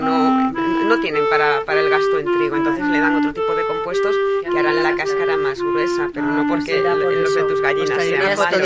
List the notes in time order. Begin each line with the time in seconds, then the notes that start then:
0.00 C4
0.52 E4
1.10 A4
1.68 G4
2.22 F4
2.49 E4
2.77 D4
3.33 A4
3.90 G4
4.44 F4
5.01 G4
5.55 F4
6.12 D4
6.67 G4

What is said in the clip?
no, no tienen para, para el gasto en trigo. Entonces le dan otro tipo de compuestos Que que harán la la cáscara. más gruesa, pero Ah, no pues porque será por los de tus gallinas traeré sean